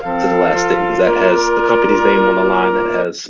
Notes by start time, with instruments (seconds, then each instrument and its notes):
0.00 bassoon F3, clarinet C4, oboe A4, flute F5
0.51 clarinet F4
1.03 bassoon A#3, oboe A#4, flute D5